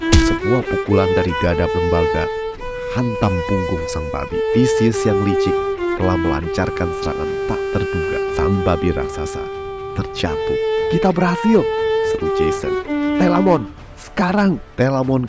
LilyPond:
\new Staff \with { instrumentName = "violin" } { \time 4/4 \tempo 4 = 140 e'4 fis'8 g'8 a'4 b'8 a'8~ | a'2 b'2~ | b'2 a'4. g'8~ | g'4. f'8 e'4 g'4~ |
g'1~ | g'1 | a'2 ais'4 a'4~ | a'8 g'4 fis'8 d'2 | }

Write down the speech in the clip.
Semua pukulan dari gadap lembaga hantam punggung sang babi. Theseus yang licik telah melancarkan serangan tak terduga. Sang babi raksasa terjatuh. Kita berhasil, seru Jason. Telamon, sekarang, Telamon